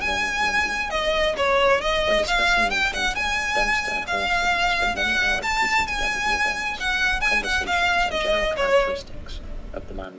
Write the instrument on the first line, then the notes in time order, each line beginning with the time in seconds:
violin
0.00 G#5
0.90 D#5
1.37 C#5
1.80 D#5
2.27 F5
2.70 G5
2.93 F#5
3.15 G#5
4.07 F5
4.95 F#5
5.42 A5
5.87 G#5
6.79 F#5
7.20 G#5
7.43 F#5
7.66 F5
8.10 D#5
8.56 C#5